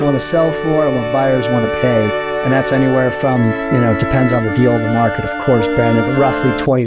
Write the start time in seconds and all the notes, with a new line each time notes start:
0.00 D3 F#4 A4 D5
3.32 C#4 E4 E5
4.43 D4 F5
5.56 A#3 A#4
6.12 A3 C5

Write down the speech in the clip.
want to sell for and what buyers want to pay. And that's anywhere from, you know, it depends on the deal in the market, of course, Brandon, but roughly 20